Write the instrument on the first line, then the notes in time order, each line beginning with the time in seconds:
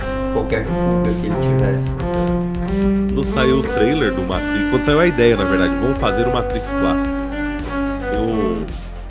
double bass
0.00 C4
0.68 F3
1.33 C3
2.00 F3
2.66 G3
3.32 A3
3.67 B3
3.99 C4
4.33 D4
5.34 C#4
6.01 B3
6.66 C#4
7.32 D4
7.68 C#4
8.01 B3
8.32 A3